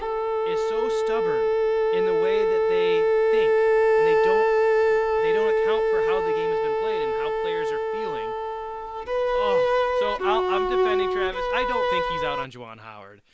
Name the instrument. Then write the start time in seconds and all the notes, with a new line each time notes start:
violin
0.00 A4
9.06 B4
10.19 F#4
11.33 B4